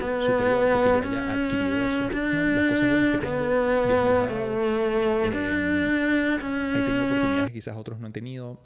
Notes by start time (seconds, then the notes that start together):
0.00 B3
1.03 C#4
2.12 D4
3.23 B3
4.28 A3
5.32 D4
6.40 C#4